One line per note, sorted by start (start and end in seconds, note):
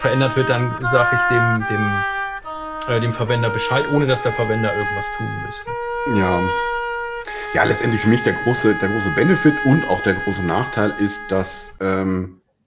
0.00 0.81 D#4
0.81 1.59 F4
1.59 2.40 G4
2.43 3.24 D#4
3.26 4.06 A#4
4.06 5.65 G#4
5.65 7.25 A#4
7.25 11.71 G#4